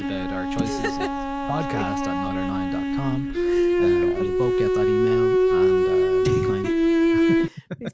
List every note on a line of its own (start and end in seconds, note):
0.00 3.33 C#4
3.34 4.15 F4
4.15 6.64 F#4
6.64 7.48 E4